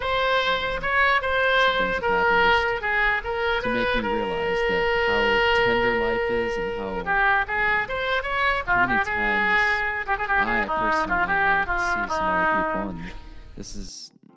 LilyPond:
\new Staff \with { instrumentName = "oboe" } { \time 4/4 \tempo 4 = 149 c''2 cis''4 c''4~ | c''4 ais'2 gis'4 | ais'4 b'4 ais'2~ | ais'1~ |
ais'4. g'4 gis'4 c''8~ | c''8 cis''4 f'8 g'8 gis'4.~ | gis'4 g'16 gis'16 g'8 gis'8 dis'4 f'8 | g'4 f'4 dis'2 | }